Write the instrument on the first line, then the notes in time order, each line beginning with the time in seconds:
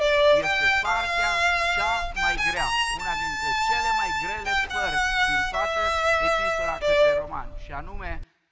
violin
0.00 D5
0.42 G5
0.84 F5
2.15 G5
2.37 G#5
2.56 A#5
2.98 A5
4.44 G5
4.70 F#5
5.53 E5
6.81 D5